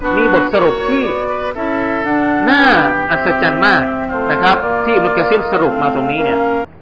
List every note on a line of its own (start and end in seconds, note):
0.00 0.51 B3
0.00 0.52 D4
0.00 0.50 F#4
0.00 0.51 B4
0.50 1.02 A#3
0.50 1.54 F#4
0.50 1.27 C#5
0.50 1.01 C#5
1.01 1.55 B3
1.01 1.53 D5
1.28 1.54 B4
1.54 2.04 C#4
1.54 2.06 E4
1.54 2.55 A4
1.54 2.04 E5
2.04 2.55 D4
2.04 3.08 D4
2.04 2.55 F#5
2.55 3.06 B3
2.55 4.07 G4
2.55 3.07 G5
3.08 4.60 C4
3.08 4.11 C4
3.08 4.10 E5
4.07 4.61 A3
4.07 6.12 F4
4.07 4.61 C5
4.60 5.63 A#3
4.60 5.36 D5
5.36 5.62 D#5
5.63 6.16 A3
5.63 6.14 C4
5.63 6.65 F5
6.14 6.65 A#3
6.14 6.65 C#4
6.14 6.65 A#4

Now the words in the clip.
มีบทสรุปที่น่าอัศจรรย์มากนะครับ ที่อิบนุกะซีรสรุปมาตรงนี้เนี่ย